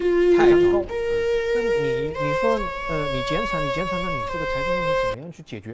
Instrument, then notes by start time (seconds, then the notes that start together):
viola
0.00 F4
0.88 A#4
2.14 C5
2.57 C#5
4.27 C5